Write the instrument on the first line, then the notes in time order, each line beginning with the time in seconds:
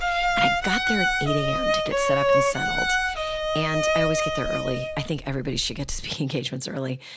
violin
0.00 F5
0.62 F#5
1.25 D#5
1.90 C#5
2.54 F#5
3.15 D#5